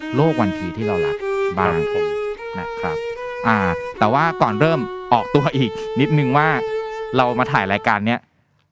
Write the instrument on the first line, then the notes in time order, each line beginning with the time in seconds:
violin
0.00 D#4
0.79 G#4
1.19 G4
1.56 G#4
2.37 A#4
3.15 B4
3.97 F#4
5.14 B4
5.52 A4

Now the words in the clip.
โลกวันพีที่เรารักคบ้ารับงผมนะครับอ่าแต่ว่าก่อนเริ่มออกตัวอีกนิดนึงว่าเรามาถ่ายรายการเนี้ย